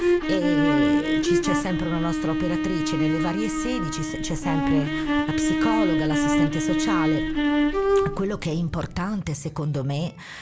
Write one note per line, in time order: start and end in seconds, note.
0.00 0.21 F4
0.22 0.41 D#4
0.41 1.03 D4
1.03 1.23 D#4
1.24 1.44 F4
1.44 1.64 D4
1.65 4.42 D#4
4.42 4.83 C#4
4.85 5.06 D#4
5.06 5.27 D4
5.27 6.09 D#4
6.09 6.50 D4
6.51 7.34 D#4
7.35 7.73 D4
7.73 8.14 G4